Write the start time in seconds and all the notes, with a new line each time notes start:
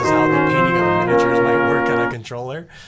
0.00 D#3 D#4 F#4 C5
0.30 C#4
0.52 F3 C4 F4
0.80 D#4
1.07 A#3 C#4 A#4